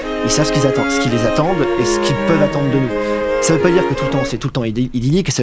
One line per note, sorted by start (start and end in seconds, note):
0.00 0.72 C4
0.00 0.71 D#4
0.00 1.44 G#4
0.00 0.75 D#5
0.72 1.08 C#4
0.72 1.09 C#4
0.72 1.09 F5
1.09 1.45 C4
1.09 1.45 D#4
1.09 1.45 D#5
1.44 1.80 A#3
1.44 2.12 F4
1.44 2.86 A#4
1.44 2.88 C#5
1.80 2.14 G#3
2.12 2.50 G3
2.12 3.55 D#4
2.51 2.86 D#3
2.86 3.24 G#3
2.86 4.29 G#4
2.86 3.59 C5
3.24 3.59 A#3
3.58 3.93 C#4
3.58 3.93 F4
3.58 3.93 A#4
3.93 4.29 A#3
3.93 4.33 C#4
3.93 4.11 C5
4.12 4.30 C#5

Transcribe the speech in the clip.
ils savent ce qu'ils attendent, ce qu'ils les attendent et ce qu'ils peuvent attendre de nous. Ça ne veut pas dire que tout le temps c'est tout le temps idyllique, ça